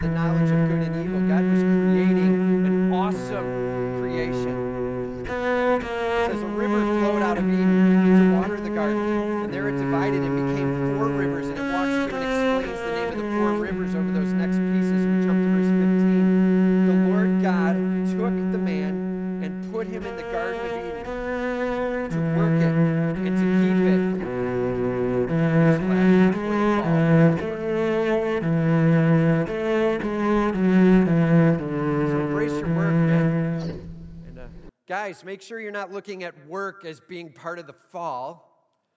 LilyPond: \new Staff \with { instrumentName = "cello" } { \time 4/4 \tempo 4 = 57 e4 fis2 b,4~ | b,4 b8 ais8 gis4 fis4 | gis4 cis2 cis'8 c'8 | ais8 gis8 fis2.~ |
fis2. ais4 | b4 e4 fis4 b,4 | e8 fis8 gis8 e8 a4 e4 | a8 gis8 fis8 e8 d4 e4 | }